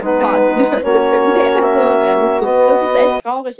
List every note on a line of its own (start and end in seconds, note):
0.00 0.80 G#3
0.00 0.82 B3
0.00 0.80 D#4
0.00 0.83 B4
0.81 2.43 A#3
0.81 2.42 C#4
0.81 3.20 F#4
0.81 1.61 C#5
1.61 2.41 E5
2.43 3.20 B3
2.43 3.20 D#5